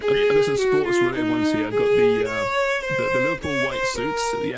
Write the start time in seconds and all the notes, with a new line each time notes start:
0.01 G#4
0.57 F#4
0.84 F4
1.14 D#4
1.71 G#4
2.25 C#5
2.81 C5
3.42 C#5
3.70 C5
3.95 A#4